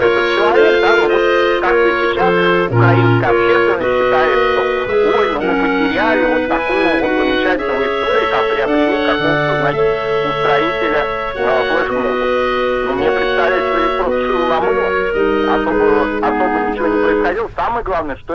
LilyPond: <<
  \new Staff \with { instrumentName = "oboe" } { \time 4/4 \tempo 4 = 111 cis''4 f''4 dis''4 cis''4 | c''4 ais'4 cis''4 dis''4~ | dis''4 e''4 fis''2 | gis''4 fis''4 e''2 |
fis''2 e''2~ | e''4 fis''4 dis''2 | fis''4 e''4 dis''4 cis''4 | dis''4 b'4 gis'4 b'4 | }
  \new Staff \with { instrumentName = "clarinet" } { \time 4/4 ais'4 c''8 ais'8 c''4 ais'4 | a'4 f'4 ais'4 b'4~ | b'2 ais'4 b'4~ | b'2 cis''2 |
d''8 cis''8 d''4 cis''2~ | cis''2 b'2 | cis''2 b'4 ais'4~ | ais'4 gis'4 dis'4 gis'4 | }
  \new Staff \with { instrumentName = "clarinet" } { \time 4/4 f'1~ | f'4 cis'4 f'4 fis'4~ | fis'4 gis'4 cis'4 dis'4 | e'4 fis'4 gis'4 a'4~ |
a'1~ | a'4 fis'2.~ | fis'1 | dis'2 b4 dis'4 | }
  \new Staff \with { instrumentName = "tuba" } { \time 4/4 ais4 a2 ais4 | f4 ais,4 ais4 b4 | ais4 gis4 fis4 b4 | e'4 dis'4 cis'4 a4 |
d'4 d4 a2~ | a4 ais4 b2 | ais2 b4 fis4 | g4 gis2. | }
>>